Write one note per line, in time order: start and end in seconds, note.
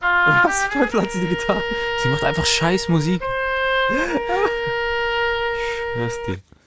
0.01 0.46 F4
0.46 0.69 G4
0.69 0.90 G#4
0.90 3.18 A#4
3.20 4.07 C5
4.07 6.34 A#4